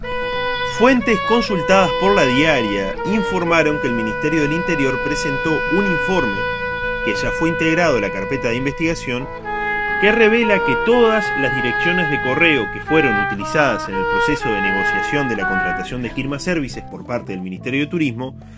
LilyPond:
\new Staff \with { instrumentName = "oboe" } { \time 4/4 \tempo 4 = 121 b'2 cis''4 b'4~ | b'2 ais'4 b'4~ | b'1~ | b'1~ |
b'2. gis'4~ | gis'4 ais'4 gis'2~ | gis'2 g'4 dis'4 | ais'4 gis'2 fis'4 | }